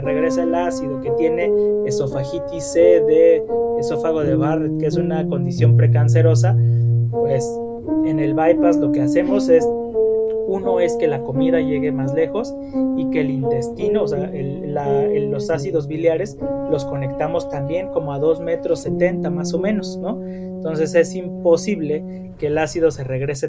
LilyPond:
\new Staff \with { instrumentName = "tuba" } { \time 4/4 \tempo 4 = 86 c'4. ais8 gis4 cis'4 | a4 ais4 dis4 f4 | ais,2~ ais,16 ais4 dis'8.~ | dis'16 d'4 c'8 ais8 a4 ais8.~ |
ais16 c'4 cis'4 c'4 ais8 gis16~ | gis16 fis4 gis4 cis4~ cis16 cis'8~ | cis'2. f4 | fis1 | }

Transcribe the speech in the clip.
regresa el ácido, que tiene esofagitis C de esófago de Barrett, que es una condición precancerosa, pues en el bypass lo que hacemos es, uno es que la comida llegue más lejos y que el intestino, o sea, los ácidos biliares los conectamos también como a 2 metros 70 más o menos, ¿no? Entonces es imposible que el ácido se regrese